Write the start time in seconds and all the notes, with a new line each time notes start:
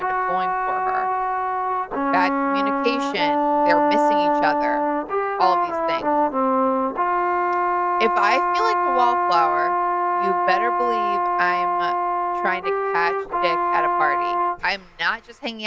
0.00 F#4
1.94 C#4
3.17 D4
5.09 G4
5.40 F4
5.69 E4
6.01 D4
6.31 C4
6.96 F4
12.63 G4
13.32 F4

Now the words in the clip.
end up going for her. Bad communication, they're missing each other, all of these things. If I feel like a wallflower, you better believe I'm uh, trying to catch dick at a party. I'm not just hanging